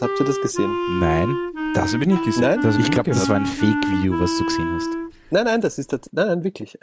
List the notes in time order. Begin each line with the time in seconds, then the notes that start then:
0.00 G4
0.53 F4
1.52 D#4
2.08 E4
2.52 D4
3.06 C#4
3.55 D4
4.07 E4